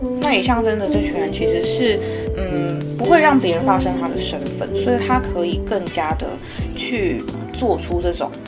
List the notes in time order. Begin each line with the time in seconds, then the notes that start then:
0.00 B3
0.55 A3
0.85 D4
1.13 G3
1.38 A3
2.48 D3
3.02 G3
3.59 C4
4.13 F#3
4.68 G3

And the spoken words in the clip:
那也象征着这群人其实是，嗯，不会让别人发生他的身份，所以他可以更加的去做出这种